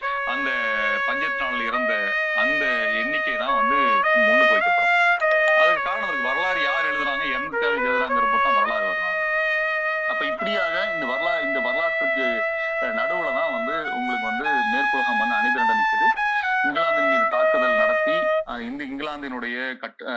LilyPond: \new Staff \with { instrumentName = "trumpet" } { \time 4/4 \tempo 4 = 104 cis''2. dis''4~ | dis''2 cis''4 dis''4 | f''4 dis''4 cis''2~ | cis''4 ais'8 b'8 cis''4 dis''4~ |
dis''2 e''2~ | e''1 | fis''4 gis''2 a''4 | gis''8 fis''8 e''4 dis''2 | }